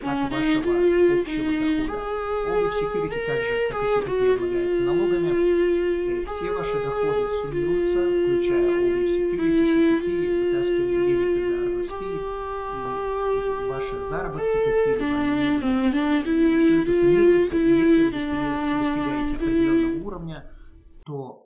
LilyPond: \new Staff \with { instrumentName = "viola" } { \time 4/4 \tempo 4 = 96 cis'8 dis'8 f'4 dis'4 gis'4~ | gis'4 ais'4 gis'8 fis'8 f'4~ | f'2 gis'2 | f'2. e'4 |
f'2. g'4~ | g'2. a'4 | d'4 c'8 d'8 e'4 f'4 | e'4 d'2 e'4 | }